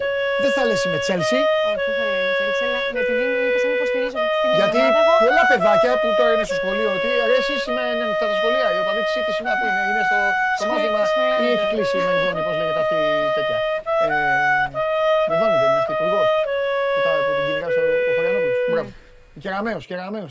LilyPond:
\new Staff \with { instrumentName = "clarinet" } { \time 4/4 \tempo 4 = 102 cis''2 dis''4 cis''4~ | cis''4 b'2 dis''4 | e''4 fis''8 e''8 dis''4 cis''4~ | cis''4 dis''2. |
fis''2 dis''2 | cis''4 dis''2~ dis''8 e''8 | fis''4 dis''4 e''4 dis''4 | cis''2 b'2 | }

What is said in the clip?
Δεν θα λες είμαι Chelsea. Όχι, δεν θα λέω είμαι Τσέλση, αλλά με- επειδή μου είπες αν υποστηρίζω αυτή τη στιγμή Γιατί την ομάδα, εγώ. πολλά παιδάκια που τώρα είναι στο σχολείο, ότι ρε, εσύ είμαι είναι ανοιχτά τα σχολεία. Η οπαδή της City σήμερα που είναι, είναι στο, στο Σχολ- μάθημα σχολιάνε ή έχει τώρα. κλείσει η Μενδώνη, πώς λέγεται αυτή η τέτοια. Ε, Μενδώνη δεν είναι αυτή υπουργός που, τα- που την κυνηγάει στο ο Χωριανόπουλος. Ναι. Μπράβο. Η Κεραμαίο, Κεραμαίο.